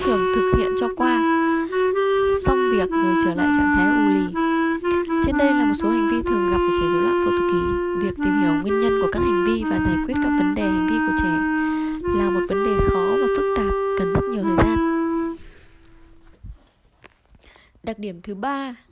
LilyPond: \new Staff \with { instrumentName = "clarinet" } { \time 4/4 \tempo 4 = 125 fis'2 e'4. fis'8 | g'4 fis'4 e'4 d'4~ | d'4 e'4 f'8 e'8 d'4 | e'4 f'2.~ |
f'4 d'4 g'4 f'4 | dis'4 d'4 dis'2~ | dis'4 f'4 g'2~ | g'2 e'2 | }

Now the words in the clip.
thường thực hiện cho qua. Xong việc rồi trở lại trạng thái ù lì trên đây là một số hành vi thường gặp ở trẻ rối loạn phổ tự kỷ. Việc tìm hiểu nguyên nhân của các hành vi và giải quyết các vấn đề hành vi của trẻ là một vấn đề khó và phức tạp, cần rất nhiều thời gian. Đặc điểm thứ ba,